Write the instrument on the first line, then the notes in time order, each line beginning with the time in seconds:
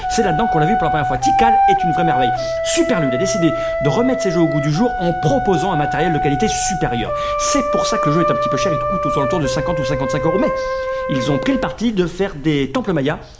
flute
0.00 F#5
1.20 G5
1.78 F#5
2.36 E5
4.72 F#5
7.06 D5
9.42 C5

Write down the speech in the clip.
C'est là-dedans qu'on l'a vu pour la première fois. Tikal est une vraie merveille. Superlude a décidé de remettre ses jeux au goût du jour en proposant un matériel de qualité supérieure. C'est pour ça que le jeu est un petit peu cher. Il coûte autour de 50 ou 55 euros. Mais ils ont pris le parti de faire des temples mayas